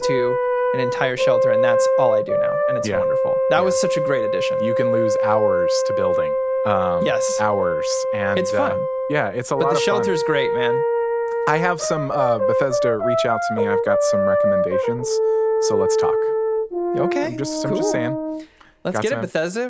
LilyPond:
\new Staff \with { instrumentName = "horn" } { \time 4/4 \tempo 4 = 104 b'2 c''2 | d''4 c''2.~ | c''1~ | c''1~ |
c''8 ais'2.~ ais'8~ | ais'8 dis''8 d''8 c''8 d''8 e''8 f''8 ais'8 | d''4. c''16 ais'16 a'2~ | a'4 f'4 dis'2 | }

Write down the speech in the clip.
to an entire shelter. And that's all I do now. And it's Yeah. wonderful. That Yeah. was such a great addition. you can lose hours to building. Um, Yes. hours, and It's uh, fun. yeah, it's a but lot the of fun. shelter's great, man. I have some uh, Bethesda reach out to me. I've got some recommendations, so let's talk. Okay. I'm just I'm cool. just saying. Let's got get some- it, Bethesda.